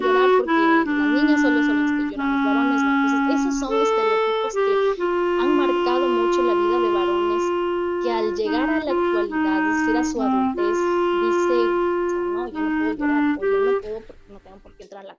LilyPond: \new Staff \with { instrumentName = "clarinet" } { \time 4/4 \tempo 4 = 139 fis'4 e'4 d'2~ | d'4 cis'2.~ | cis'8 a'2 g'4 f'8~ | f'1~ |
f'2.~ f'8 dis'8~ | dis'8 f'4 dis'2 c'8~ | c'8 f'2.~ f'8~ | f'4 dis'4 d'4 g'4 | }